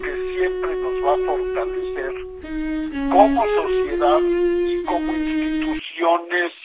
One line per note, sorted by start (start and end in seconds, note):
0.00 2.40 F#4
2.43 2.91 D#4
2.91 3.39 C#4
3.39 3.63 G#4
3.63 3.87 F#4
3.89 4.84 F4
4.84 5.79 D#4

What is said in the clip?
que siempre nos va a fortalecer como sociedad y como instituciones